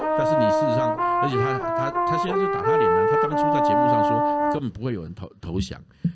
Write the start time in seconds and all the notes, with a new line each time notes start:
0.00 D#4
0.97 F4
1.31 G4
1.61 E4
1.94 F4
2.32 G4
2.63 A4
3.30 D4